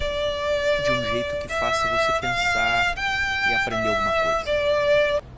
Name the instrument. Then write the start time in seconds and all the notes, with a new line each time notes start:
violin
0.00 D5
1.48 E5
2.21 F5
2.96 G5
3.70 E5
4.45 D5